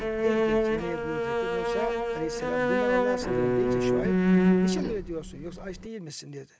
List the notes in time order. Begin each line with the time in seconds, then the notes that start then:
0.00 A3
0.78 A#3
2.40 B3
3.26 B2
4.02 F#3